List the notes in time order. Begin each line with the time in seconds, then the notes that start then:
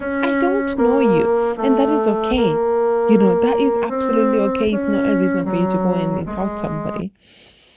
0.00 C#4
0.77 A#3
1.57 A3
2.36 A#3
3.88 C4
4.71 C#4
5.44 F#3
6.26 G#3